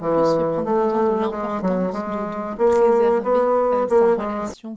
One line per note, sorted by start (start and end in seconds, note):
0.00 0.64 E3
0.64 1.29 A3
1.30 1.61 G#3
1.61 1.92 F#3
1.92 2.57 G#3
2.57 3.22 A#3
3.23 3.87 B3
3.89 4.16 A#3
4.16 4.49 G#3